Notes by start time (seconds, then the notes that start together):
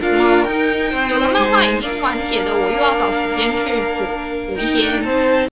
0.00 D4 F4 A#4 F5
0.44 D#4 G5
0.90 C4 C5
1.34 G#3 G#5
1.81 A#3 D4 A#4 F5
4.55 D#4 G5
4.81 D4
5.01 C4 C5 A5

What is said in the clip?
什么有的漫画已经完结的，我又要找时间去补补一些，